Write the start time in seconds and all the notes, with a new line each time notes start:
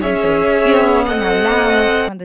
0.00 C#4 G#4 C#5 E5
1.04 C4 A4 D#5 F#5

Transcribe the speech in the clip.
la introducción, hablamos y cuando